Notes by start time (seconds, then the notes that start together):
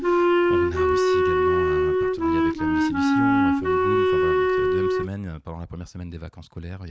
0.00 F4
0.72 F#4
2.16 E4
2.55 D#4
2.90 C#4
3.61 F#4